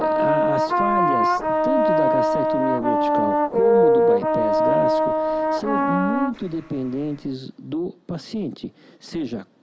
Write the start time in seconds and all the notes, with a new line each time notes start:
0.00 D#4
0.69 F4
1.41 D#4
2.81 D4
3.51 A#3
4.21 D#4
5.62 C#4